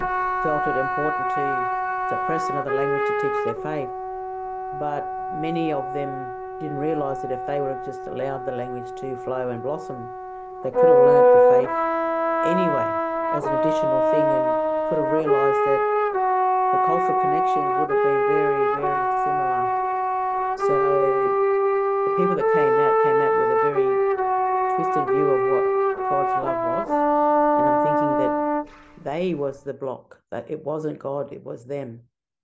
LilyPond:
\new Staff \with { instrumentName = "trombone" } { \time 4/4 \tempo 4 = 67 fis'2. gis'4 | fis'1~ | fis'1 | b4 e'2 dis'4~ |
dis'4 gis'4 fis'2 | gis'4 fis'2 g'4~ | g'4 a'4. g'8 fis'4 | g'4 fis'8 e'8 d'2 | }